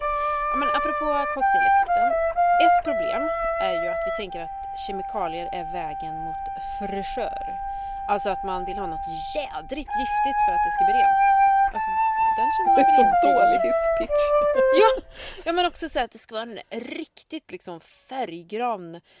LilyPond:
\new Staff \with { instrumentName = "flute" } { \time 4/4 \tempo 4 = 128 d''2. g''4 | f''8 e''8 f''4 e''2~ | e''4 g''2.~ | g''1~ |
g''1~ | g''4 gis''2 g''4~ | g''4 a''2 g''4 | f''4 e''4 d''4 c''4 | }